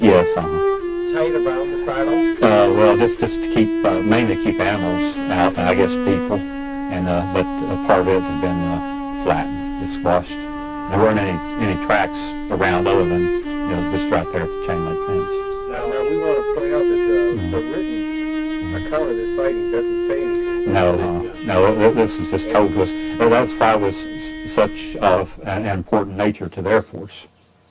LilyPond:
\new Staff \with { instrumentName = "viola" } { \time 4/4 \tempo 4 = 76 a'8 g'8 f'4. e'8 f'4 | e'2 d'8 cis'8 b4 | cis'1~ | cis'4 d'2. |
f'4 d'4 g'2 | gis'4 f'4 dis'2 | f'2. dis'4~ | dis'1 | }